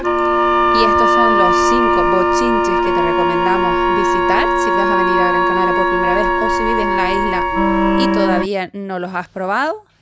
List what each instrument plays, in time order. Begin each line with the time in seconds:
0.00 bassoon A#3, clarinet F4, oboe D5, flute A#5
2.82 oboe C#5
7.52 bassoon G3, clarinet E4